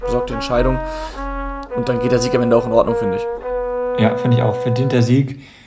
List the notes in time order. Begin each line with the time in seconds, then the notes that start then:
0.01 B3
0.29 C#4
0.55 D#4
1.14 C#4
1.69 B3
2.84 A#3
3.41 B3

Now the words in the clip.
besorgt die Entscheidung. Und dann geht der Sieg am Ende auch in Ordnung, finde ich. Ja, finde ich auch. Verdienter Sieg.